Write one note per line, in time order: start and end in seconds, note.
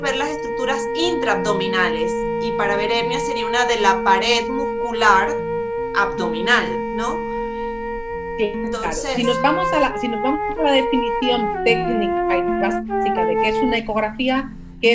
0.00 9.22 A#4
9.22 9.88 C5
9.88 10.54 G#4
10.56 11.21 A#4
11.21 11.54 G#4
11.54 11.84 F#4
11.84 12.83 F4
12.88 13.15 G4
13.15 13.81 A4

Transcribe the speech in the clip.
ver las estructuras intraabdominales y para ver hernia sería una de la pared muscular abdominal, ¿no? Entonces, si, nos vamos a la, si nos vamos a la definición técnica y básica de qué es una ecografía, ¿qué